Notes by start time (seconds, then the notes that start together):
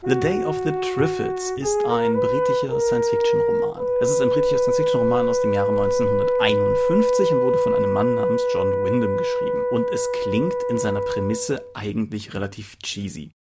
0.02 F#4
1.61 G#4
1.88 A#4
2.14 B4
2.69 A#4
3.76 B4